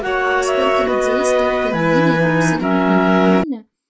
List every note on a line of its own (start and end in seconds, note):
0.00 0.86 A#3
0.00 1.73 F#4
0.00 0.87 C#5
0.00 0.45 F#5
0.46 0.87 E5
0.87 1.72 B3
0.87 2.58 B4
0.87 1.73 D#5
1.72 2.58 E3
1.72 2.16 E4
1.72 2.58 G#5
2.18 2.60 D#4
2.60 3.44 F#3
2.60 3.44 C#4
2.60 3.44 A#4
2.60 3.44 E5